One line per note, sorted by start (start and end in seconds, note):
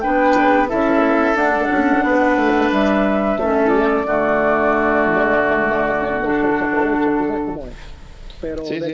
0.00 0.72 B3
0.00 0.68 D4
0.00 0.69 B4
0.00 0.67 G5
0.68 1.35 C#4
0.68 1.35 E4
0.68 2.04 A4
0.68 1.36 E5
1.35 1.68 D4
1.35 3.39 D4
1.35 2.72 F#5
1.70 2.03 C#4
2.03 2.36 B3
2.03 3.39 B4
2.36 2.70 A3
2.71 3.37 G3
2.71 3.68 E5
3.37 4.04 A3
3.37 4.06 C#4
3.37 4.06 A4
3.68 6.21 D5
4.05 7.59 D3
4.05 6.22 A3
4.05 7.60 F#4
6.22 7.57 D4
6.22 7.62 A4